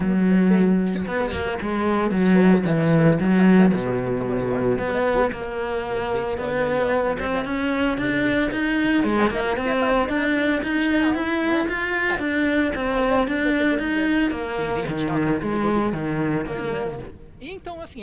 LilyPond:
\new Staff \with { instrumentName = "cello" } { \time 4/4 \tempo 4 = 113 fis2 b8 ais8 gis4 | fis4 e4 fis4 b,4~ | b,4 b4 ais2 | b4. c'8 cis'4 d'4 |
dis'4 gis8 ais8 c'4 d'4 | dis'4 e'4 f'4 d'4 | c'4 d'4 dis'4 ais4 | dis4 gis4 dis4 ais4 | }